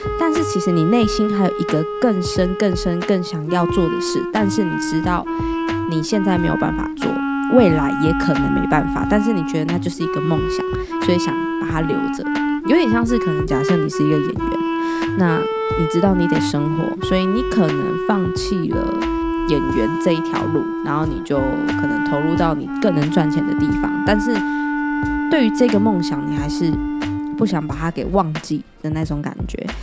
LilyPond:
\new Staff \with { instrumentName = "clarinet" } { \time 4/4 \tempo 4 = 69 gis'1 | f'4 dis'4 e'4 dis'4 | cis'2.~ cis'8 fis'8~ | fis'8 e'4 cis'8 d'8 e'8 fis'8 g'8 |
fis'8 e'4 a'4 d'8 e'8 fis'8~ | fis'4. e'2~ e'8~ | e'8 d'4. cis'8 d'4.~ | d'1 | }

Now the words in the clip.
但是其实你内心还有一个更深、更深、更想要做的事，但是你知道你现在没有办法做，未来也可能没办法，但是你觉得那就是一个梦想，所以想把它留着，有点像是可能假设你是一个演员，那你知道你得生活，所以你可能放弃了演员这一条路，然后你就可能投入到你更能赚钱的地方，但是对于这个梦想，你还是。不想把它给忘记的那种感觉，